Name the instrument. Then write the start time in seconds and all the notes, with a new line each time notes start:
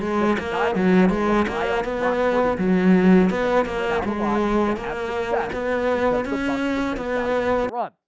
cello
0.00 G#3
0.38 A#3
0.75 F#3
1.09 G#3
1.47 A#3
1.84 B3
2.58 F#3
3.30 B3
3.65 A#3
4.04 G#3
4.76 A#3
5.52 B3
6.25 C#4
6.96 B3